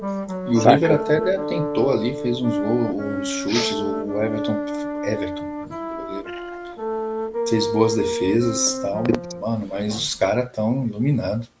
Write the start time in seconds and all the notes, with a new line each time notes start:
0.00 G3
0.27 F#3
0.53 D3
0.81 A3
1.34 D3
2.41 D4
2.96 C#4
3.52 A3
4.05 D4
5.69 E4
6.23 F4
6.76 A3
7.32 A#3
8.38 C4
8.91 F3